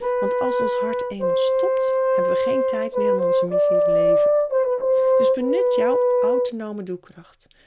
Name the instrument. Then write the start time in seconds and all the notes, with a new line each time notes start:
horn
0.00 B4
1.19 C5
2.92 B4
3.19 C5
3.50 D5
4.50 C5
4.64 B4
4.80 C5
5.39 B4